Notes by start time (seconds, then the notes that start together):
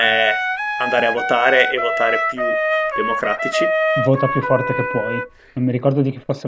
0.00 F#5
0.57 G#5
1.16 F#5
1.76 E5
2.37 D#5
2.91 C#5
3.23 D#5
3.38 E5
3.52 D#5
4.14 C#5
4.41 B4